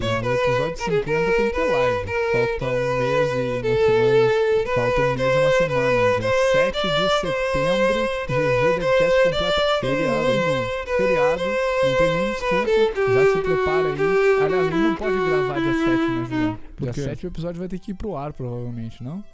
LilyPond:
\new Staff \with { instrumentName = "violin" } { \time 4/4 \tempo 4 = 116 cis''8 b'4 ais'16 gis'16 ais'4 b'4 | ais'4 b'2 a'4~ | a'4 b'4 c''4 b'4 | c''4 d''4 c''2 |
b'4 c''4 d''4 c''4~ | c''4 b'4 c''2 | b'8 a'8 g'4 fis'4 g'4 | fis'8 e'8 fis'4 e'4. dis'8 | }